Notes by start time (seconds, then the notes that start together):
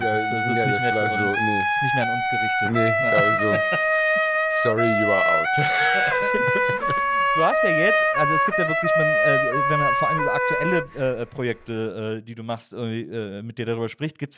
0.00 F#5
1.34 G#5
2.01 F#5
2.74 E5
3.38 D#5
4.77 E5
5.44 F#5
6.11 B4
6.81 C#5
7.50 D#5
8.14 C#5
8.51 D#5
8.67 E5
8.84 D#5
9.51 C#5
10.18 B4